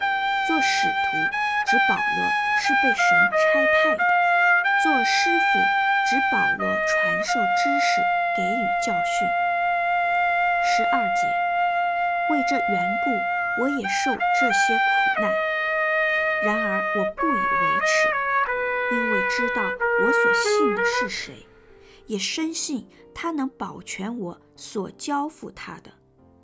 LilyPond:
\new Staff \with { instrumentName = "trumpet" } { \time 4/4 \tempo 4 = 91 g''2 gis''8 g''8 gis''4 | g''8 f''8 dis''4 f''4 g''4~ | g''2 dis''4 f''4~ | f''1~ |
f''1~ | f''4 g''8 f''8 g''4 dis''4~ | dis''2 cis''4 dis''8 cis''8 | b'2 ais'4 gis'8 ais'16 b'16 | }